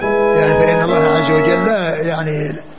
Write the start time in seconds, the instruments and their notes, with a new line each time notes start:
0.00 tuba G#3, trombone E4, horn B4, trumpet G#5
0.47 trombone D#4
0.85 tuba A#3, trombone C#4, horn A#4, trumpet E5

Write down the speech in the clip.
يعني فإن الله عز وجل لا يعني